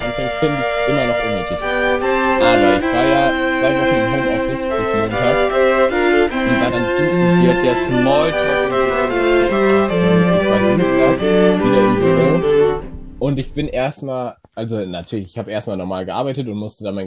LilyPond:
<<
  \new Staff \with { instrumentName = "violin" } { \time 4/4 \tempo 4 = 150 f''1 | g''4 a''4 f''4 g''4~ | g''2.~ g''8. e''16~ | e''8. f''4 e''4 f''4 g''16~ |
g''8. a''2.~ a''16~ | a''8. g''4 e''4 f''4 e''16~ | e''8. d''2~ d''16 c''4 | d''4 b'4 c''4 a'4 | }
  \new Staff \with { instrumentName = "violin" } { \time 4/4 d''1~ | d''4 c''4. b'8 c''4~ | c''1~ | c''8. d''4 c''4 ais'8 a'8 c''16~ |
c''2.~ c''8. d''16~ | d''4.~ d''16 c''2~ c''16~ | c''2 b'4 g'4 | a'4 g'2~ g'8 fis'8 | }
  \new Staff \with { instrumentName = "viola" } { \time 4/4 ais'1 | g'2 f'4 e'4~ | e'2.~ e'8. a'16~ | a'8. g'2 f'4 c'16~ |
c'8. f'2.~ f'16~ | f'8. g'2 f'4 g'16~ | g'8. a'4 g'8. f'8 e'4 | d'2 c'4 d'4 | }
  \new Staff \with { instrumentName = "cello" } { \time 4/4 ais1 | b4 c'4 d'4 e'4 | c'1~ | c'8. b4 c'4 d'4 e'16~ |
e'8. f'4 f4 f'8 e'8 d'16~ | d'16 c'8 b4 c'8 b8 a4 g16~ | g8. f4~ f16 g4 c4 | fis4 g4 e4 d4 | }
>>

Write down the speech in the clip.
anfängt, finde ich immer noch unnötig. Aber ich war ja zwei Wochen im Homeoffice bis Montag und war dann Dien Und dir hat der Smalltalk im Büro gefehlt. absolut. Ich war Dienstag wieder im Büro und ich bin erstmal, also natürlich, ich habe erstmal normal gearbeitet und musste dann mein